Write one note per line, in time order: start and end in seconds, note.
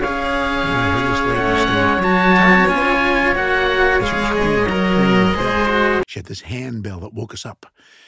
0.00 1.35 C#4
0.00 1.36 G#4
0.00 5.33 C#5
0.00 1.35 F5
1.35 1.68 A3
1.35 2.02 C#4
1.35 2.01 F#5
1.70 1.98 G#3
1.98 2.65 F#3
1.98 2.68 F#4
1.98 2.68 A5
2.68 3.35 C#4
2.68 3.34 F4
2.68 3.35 G#5
3.34 4.00 A#3
3.34 4.00 F#4
3.34 4.01 F#5
4.00 4.67 G#3
4.00 4.67 G#4
4.00 4.34 F5
4.35 6.02 D#5
4.67 5.33 F#3
4.67 5.34 A#4
5.34 6.01 G#3
5.34 5.67 G#4
5.34 6.02 C5
5.68 6.01 F#4